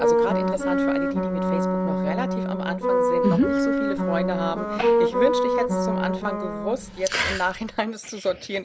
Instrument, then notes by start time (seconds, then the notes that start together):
bassoon
0.00 A#3
0.28 F#3
0.58 C#4
1.14 F#3
2.80 B3
3.40 C#4
3.97 F#3
4.53 G#3
4.80 A#3
5.11 B3
5.68 F#3
6.20 G#3